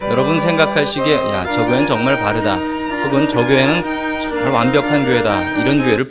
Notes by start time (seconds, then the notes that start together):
0.00 G3 G4 B4 D5
0.95 C4 C5 D#5
1.43 D4 F4 A#4 F5
1.67 G5
1.79 G#5
1.91 D#4 G5
2.40 A#5
2.88 D4 F4
3.10 D#4
3.36 F4 G#5
3.82 D#4 G5
4.30 A#3 D4 F5
4.57 C4 D#4
4.80 D4 F4
5.03 A#3 D4
5.26 D#4 G5
5.52 D4
5.77 C4 G#4 G#5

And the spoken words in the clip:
여러분 생각하시기에 야, 저 교회는 정말 바르다. 혹은 저 교회는 정말 완벽한 교회다. 이런 교회를